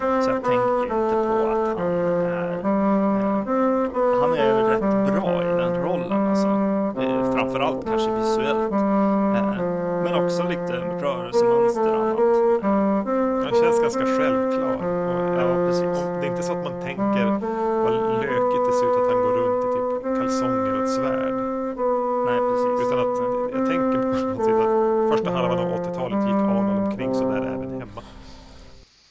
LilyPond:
\new Staff \with { instrumentName = "bassoon" } { \time 4/4 \tempo 4 = 69 c'8 b8 a4 f4 g4 | c'8 b8 a8 g8 f4 g4 | c4 a4 g4 f4~ | f4 ais8 a8 ais8 g8 c'8 ais8 |
c'4 f2~ f8 g8 | a4 b2 c'4~ | c'4 b2 c'4 | a4 f4 g4 c4 | }